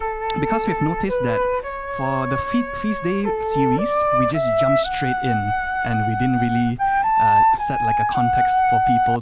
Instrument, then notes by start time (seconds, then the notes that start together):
flute
0.00 A4
1.08 B4
1.62 C#5
3.24 A4
3.78 D5
4.33 E5
4.83 F#5
6.78 G5
7.02 A5
7.58 G#5
8.12 F#5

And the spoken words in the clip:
because we've noticed that for the feast day series, we just jumped straight in, and we didn't really uh, set like a context for people